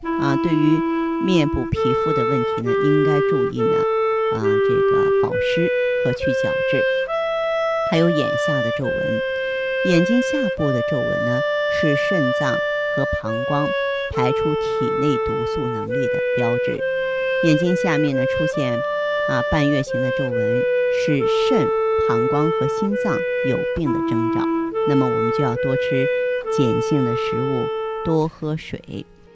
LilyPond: \new Staff \with { instrumentName = "clarinet" } { \time 4/4 \tempo 4 = 68 e'2 a'4 g'4 | a'4 g'4 b'4 c''4 | e''4 d''4 c''2 | d''2. cis''4 |
a'2 b'4 c''4 | b'8 c''8 d''4. c''8 b'4 | a'2 b'4 e'4 | a'4 b'4 a'2 | }